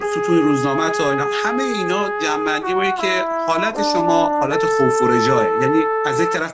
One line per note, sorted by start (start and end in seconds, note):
0.00 2.62 G#4
2.62 2.99 F#4
2.99 3.74 E4
3.75 4.50 D4
4.50 6.37 A4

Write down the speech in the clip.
ستون روزنامه تا اینا. همه اینا جنبندی ما که حالت شما حالت خوف و رجاه یعنی از یک طرف